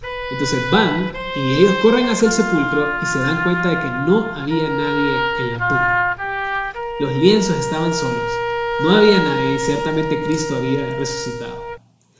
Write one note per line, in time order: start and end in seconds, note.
0.02 1.13 B4
1.13 2.23 C5
2.23 4.47 F4
4.49 5.58 A#4
5.58 6.14 F4
6.17 6.73 G4
6.74 11.78 A#4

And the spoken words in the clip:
Entonces van y ellos corren hacia el sepulcro y se dan cuenta de que no había nadie en la tumba. Los lienzos estaban solos, no había nadie y ciertamente Cristo había resucitado.